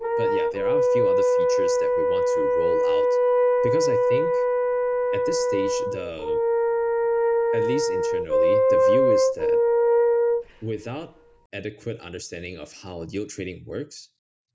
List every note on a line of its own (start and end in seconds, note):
0.00 0.54 A#4
0.54 6.17 B4
6.18 8.29 A#4
8.29 9.36 C5
9.38 10.45 A#4